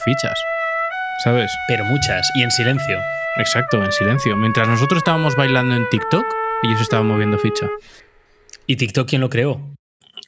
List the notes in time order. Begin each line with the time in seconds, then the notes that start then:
0.00 E5
0.90 F#5
2.75 E5
3.67 D5
4.13 C#5
5.04 B4
5.97 A4
6.88 G#4